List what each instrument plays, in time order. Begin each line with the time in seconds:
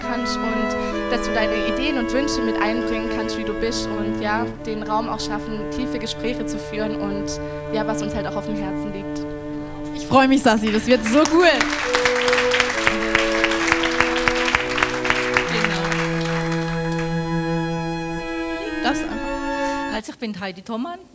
0.00 cello G#3, viola B3, violin B4 E5
0.91 viola E4, violin D5
1.80 cello A3, violin A4 C#5
3.62 cello A2
4.54 cello D3, viola D4, violin F#5
10.93 cello D4
11.83 cello B3, violin B4
12.71 cello A3, viola E4, violin C#5
13.64 cello B3, violin B4
14.54 cello B2, viola D#4
15.45 cello E3, viola E4, violin G#5
18.19 cello E4
18.64 cello D#4
19.07 cello C#4, violin C#5 A5